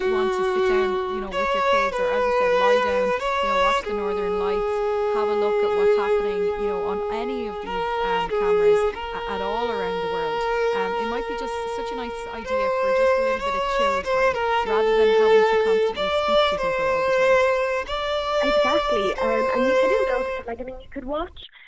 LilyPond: \new Staff \with { instrumentName = "violin" } { \time 4/4 \tempo 4 = 94 fis'2 cis''4 b'4~ | b'4 cis''4 gis'2~ | gis'1 | ais'4 gis'4 ais'2~ |
ais'2.~ ais'8 c''8~ | c''4 cis''4 c''8 ais'8 a'4~ | a'4 d''4 c''2 | d''2 c''2 | }